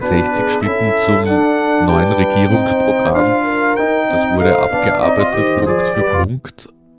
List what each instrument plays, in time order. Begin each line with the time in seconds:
0.00 tuba B3, trombone D4, horn F#4, trumpet B4
0.33 horn G#4
0.60 tuba C#4, trombone E4, horn A4, trumpet E5
1.25 tuba D4, trombone D4, trumpet F#5
1.88 tuba G3, horn B4, trumpet G5
2.47 tuba C4, trombone D#4, horn C5
3.13 tuba D4, trombone F4, trumpet F5
3.43 horn A#4
3.76 trombone D#4, tuba D#4, trumpet G5
4.06 tuba C4, horn D#5
4.38 tuba A3, horn C5, trumpet F5
4.70 tuba B3, trombone D4, horn D5
5.01 tuba C4, trombone D#4, trumpet D#5
5.18 trombone F4
5.32 tuba D#3, trombone G4, horn C5
5.65 tuba F3, trombone G#4, trumpet D5
5.95 tuba G3, trombone G4, horn B4
6.12 trombone F4